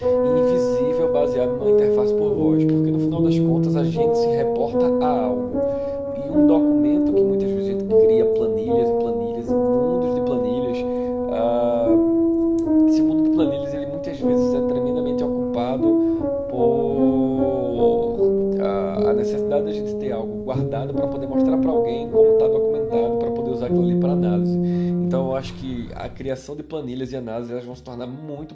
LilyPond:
\new Staff \with { instrumentName = "tuba" } { \time 4/4 \tempo 4 = 76 b2 gis4 dis4 | e4 ais4 b4 cis'4 | d'4 g4 a4 ais4 | b2. e'4 |
dis'4 cis'4 b2 | e'8 cis'8 ais8 c'8 cis'8 ais8 g4 | gis2 cis8 cis'8 c'8 ais8 | a4 ais4 f2 | }